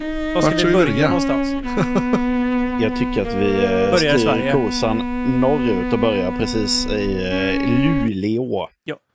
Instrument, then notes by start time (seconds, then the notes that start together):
viola
0.00 D#4
0.83 C#4
1.63 B3
3.24 A#3
4.05 B3
7.29 C#4